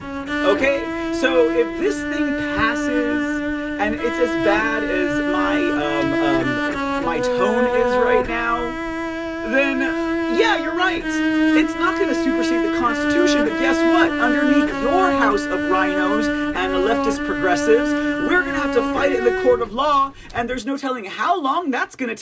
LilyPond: \new Staff \with { instrumentName = "cello" } { \time 4/4 \tempo 4 = 98 cis'8 d'8 e'2 d'4~ | d'2~ d'8 e'4 d'8~ | d'4. e'4 d'8 cis'8 b8~ | b4. e'2~ e'8~ |
e'2 dis'4 e'4~ | e'4 d'4 e'4 d'4 | cis'4 d'2 cis'4 | d'2 cis'4 fis'4 | }